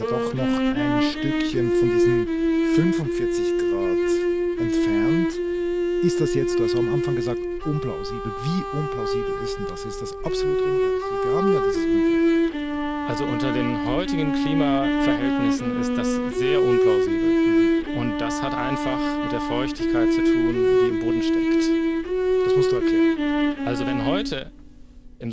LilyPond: \new Staff \with { instrumentName = "viola" } { \time 4/4 \tempo 4 = 79 ais8 c'8 d'8 dis'8 f'4 e'4 | f'2 e'4 f'4~ | f'2 g'2~ | g'4. fis'4 g'4 e'8~ |
e'8 d'2 cis'4 d'8 | cis'8 b4 fis'4 e'4 d'8~ | d'2 e'4 fis'8 e'8~ | e'4 fis'4 e'8 d'8 cis'4 | }